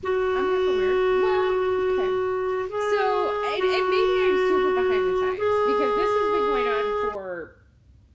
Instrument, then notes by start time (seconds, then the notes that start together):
clarinet
0.03 F#4
2.69 G#4
3.57 F#4
5.37 G#4